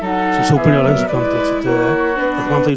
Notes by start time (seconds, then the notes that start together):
0.00 F#3 D#4 A4 F#5
0.55 E3 B3 G#4 E5
0.82 F#3 A#4
1.07 G#3 E4 B4 D5
1.64 A#3 F#4 C#5
2.15 B3 D4 B4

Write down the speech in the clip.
Jsem se úplně ale říkám, ty, co to je? Tak mám tady